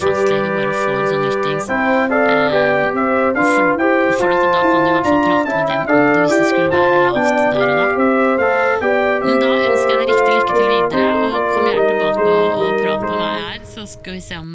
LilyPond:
<<
  \new Staff \with { instrumentName = "trumpet" } { \time 4/4 \tempo 4 = 143 d''1 | g''4 f''4 g''4 e''4 | f''4 g''4 a''2 | ais''4 a''8 g''8 f''4 g''4 |
a''4 g''4 f''4 e''4 | f''4 g''4 e''2 | f''4 d''4 c''4 d''4 | dis''4 c''4 dis''4 c''4 | }
  \new Staff \with { instrumentName = "horn" } { \time 4/4 b'1 | c''4 d''2 c''4 | b'4 c''2. | d''4 e''4 d''4. c''8~ |
c''4 d''2 c''4~ | c''4 d''4 c''2~ | c''4 ais'4 g'8 a'8 ais'4~ | ais'4 gis'4 ais'4 gis'4 | }
  \new Staff \with { instrumentName = "trombone" } { \time 4/4 g'1 | e'4 a'4 g'2 | f'4 g'4 f'2~ | f'4 e'4 a'4 g'4 |
f'4 d'4 g'2 | a'4 g'2. | f'2 dis'4 f'4 | dis'1 | }
  \new Staff \with { instrumentName = "tuba" } { \time 4/4 g1 | c'2 b4 c'4 | d'4 e'4 f'4 e'4 | d'4 cis'4 d'4 e'4 |
f'4 b2 c'4 | a4 b4 c'4 ais4 | a4 ais4 c'4 ais8 gis8 | g4 gis4 g4 gis4 | }
>>